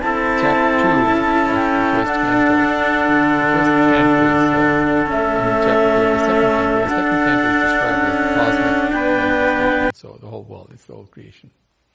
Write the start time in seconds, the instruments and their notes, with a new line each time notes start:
0.00 cello C4 E4, trumpet A4, clarinet A5
1.07 cello C#4
1.53 clarinet G5
2.03 cello D4, clarinet F#5
3.08 cello D3
5.06 cello A3 C#4, clarinet E5
6.87 cello D4, clarinet F#5
7.89 cello C#4
8.90 cello B3, trumpet B4, clarinet G5